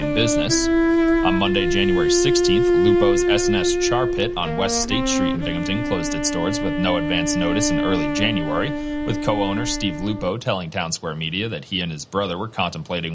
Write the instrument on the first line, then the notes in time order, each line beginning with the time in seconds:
viola
0.00 D4
0.49 E4
1.44 F4
4.44 A#3
4.88 C4
5.40 D4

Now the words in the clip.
in business. On Monday, January 16th, Lupo's S&S Char Pit on West State Street in Binghamton closed its doors with no advance notice in early January, with co-owner Steve Lupo telling Town Square Media that he and his brother were contemplating